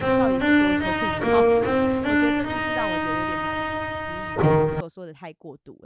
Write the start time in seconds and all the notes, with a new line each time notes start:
0.00 C4
0.40 D4
0.80 D#4
1.22 A#3
1.64 C4
2.03 D4
2.44 D#4
4.41 D#3